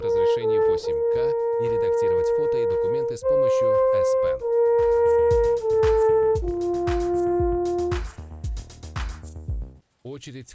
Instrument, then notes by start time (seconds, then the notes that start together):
horn
0.00 A#4
0.40 A4
0.83 A#4
3.21 C5
4.40 A#4
5.60 A4
6.42 F4